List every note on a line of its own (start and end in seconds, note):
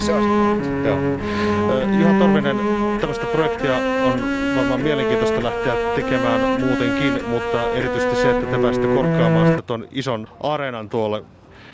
0.00 0.59 G#3
0.59 1.19 C#3
1.20 1.80 G#3
1.82 2.40 G3
2.40 3.00 G#3
3.00 3.59 A#3
3.59 4.18 C4
4.18 4.78 C#4
4.81 5.41 A3
5.41 6.01 A#3
6.01 6.59 C4
6.59 7.19 C#4
7.19 7.79 A#3
7.83 8.42 B3
8.42 9.00 B2
9.00 9.58 E3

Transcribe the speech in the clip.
Se on se Joo. Juha Torvinen, tämmöistä projektia on varmaan mielenkiintoista lähteä tekemään muutenkin, mutta erityisesti se, että te pääsette korkkaamaan sitten tuon ison areenan tuolle